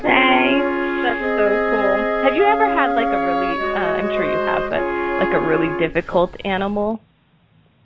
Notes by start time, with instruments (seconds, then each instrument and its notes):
0.00 bassoon C#4, clarinet F4, oboe G#4, flute C#5
1.18 bassoon C4, clarinet G#4, flute D#5
2.37 bassoon C#4, flute F5
2.96 oboe C#5
3.56 bassoon G#3, clarinet F#4, flute D#5
4.15 oboe C5
4.70 bassoon C#3, clarinet F4, oboe G#4, flute C#5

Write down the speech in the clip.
say. That's so cool. Have you ever had like a really uh I'm sure you have, but like a really difficult animal?